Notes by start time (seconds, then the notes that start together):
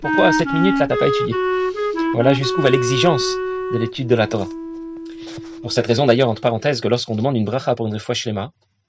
0.02 D#4
0.43 C#4
0.89 G#4
1.29 F#4
1.73 G#4
1.94 E4
2.17 C#4
2.40 F#4
3.92 E4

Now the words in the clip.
pourquoi à cette minute là, t'as pas étudié? Voilà jusqu'où va l'exigence de l'étude de la Torah. Pour cette raison, d'ailleurs, entre parenthèses, que lorsqu'on demande une bracha pour une fois shlema,